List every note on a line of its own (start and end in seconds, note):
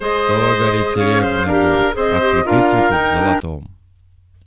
0.00 0.94 G#3
0.00 1.47 G#4
0.00 0.97 C5
0.00 0.96 D#5
0.94 1.43 C#4
0.94 1.22 C#5
0.94 1.93 F5
1.22 1.46 C5
1.45 1.94 D4
1.45 1.92 G4
1.45 1.96 A#4
1.92 2.45 C4
1.92 2.16 G#4
1.92 2.44 C5
1.92 2.46 D#5
2.20 2.43 G4
2.43 2.90 D4
2.43 2.92 F4
2.43 3.40 A#4
2.43 2.91 F5
2.90 3.39 D#4
2.90 3.17 D#4
2.90 3.40 G5
3.17 3.40 D4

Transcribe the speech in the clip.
То горит серебряный город, а цветы цветут золотом.